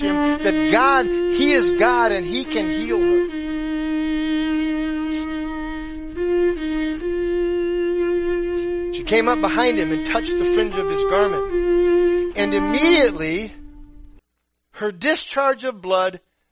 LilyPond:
\new Staff \with { instrumentName = "viola" } { \time 4/4 \tempo 4 = 146 d'4 dis'4 f'2~ | f'2 dis'4 f'4 | dis'1~ | dis'2. f'4 |
dis'4 f'2.~ | f'2 dis'2~ | dis'4 f'4 g'2 | f'2 d'2 | }